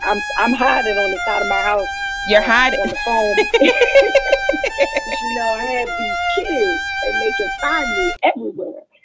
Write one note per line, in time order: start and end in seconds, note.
0.00 0.58 G#5
0.58 1.15 G5
1.15 1.73 F5
1.78 2.93 G5
2.93 3.51 G#5
3.52 4.69 G5
4.69 5.85 A5
5.86 6.44 F5
6.44 7.58 G5
7.58 8.16 F5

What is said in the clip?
I'm I'm hiding on the side of my house. You're um, hiding on the phone. you know, I have these kids and they can find me everywhere.